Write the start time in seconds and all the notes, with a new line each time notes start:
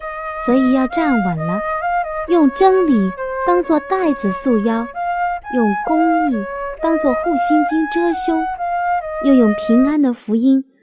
0.00 D#5
0.89 F5
1.36 D#5
1.81 F5
2.03 D#5
2.27 C#5
3.17 C5
3.62 C#5
4.94 F5
5.43 G#5
5.84 F5
6.31 C#5
6.79 D#5
7.23 F5
7.68 G#5
8.11 F#5
8.57 F5
9.01 D#5